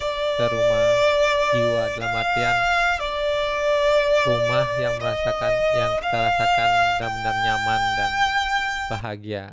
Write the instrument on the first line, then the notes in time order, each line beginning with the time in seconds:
violin
0.00 D5
2.00 F5
3.00 D5
5.00 D#5
6.02 F5
7.01 G5